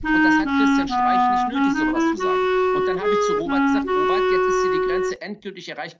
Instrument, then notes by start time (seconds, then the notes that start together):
clarinet
0.03 D#4
0.44 C#4
0.87 B3
1.52 C#4
1.73 D#4
1.92 E4
2.17 F#4
2.99 G#4
3.44 C#4
3.84 F#4